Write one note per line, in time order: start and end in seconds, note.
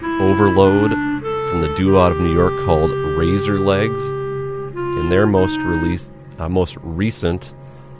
0.01 0.61 E4
0.61 1.21 D4
1.21 1.82 A4
1.84 4.73 G4
4.73 5.33 F4
5.33 5.94 D#4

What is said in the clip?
overload from the duo out of New York called Razor Legs. In their most released, uh, most recent